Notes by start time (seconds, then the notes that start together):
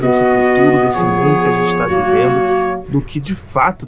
0.00 B3 F#4 D#5
0.93 F3 G#4 C#5
1.87 F#3 A#3 F#4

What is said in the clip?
nesse futuro, desse mundo que a gente está vivendo, do que de fato